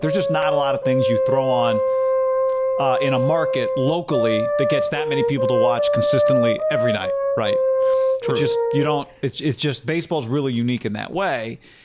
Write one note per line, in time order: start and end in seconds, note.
0.00 0.81 C#5
0.81 4.09 C5
4.09 4.91 D5
4.94 5.35 A#4
5.36 5.76 C5
5.76 6.58 D5
6.58 6.99 D#5
7.00 7.42 C#5
7.42 8.22 C5
8.22 9.04 A#4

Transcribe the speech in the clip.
There's just not a lot of things you throw on uh, in a market locally that gets that many people to watch consistently every night, right? True. It's just you don't. It's it's just baseball's really unique in that way,